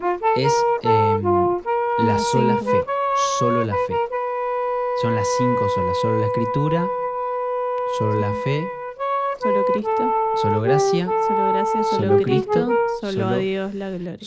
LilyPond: \new Staff \with { instrumentName = "saxophone" } { \time 4/4 \tempo 4 = 147 f'8 a'8 ais'4 a'4 f'4 | ais'2~ ais'8 b'8 cis''4~ | cis''4 b'8 ais'8 b'2~ | b'1~ |
b'1~ | b'2 cis''4 b'4 | a'2 g'4 a'4~ | a'4. g'8 fis'8 gis'8 ais'4 | }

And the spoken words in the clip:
es em, la sola cinco. fe, solo la fe. Son las cinco solas, solo la escritura, solo la fe, Solo Cristo, solo gracia, solo gracia, solo, Solo Cristo, Cristo, solo, solo- a Dios la gloria.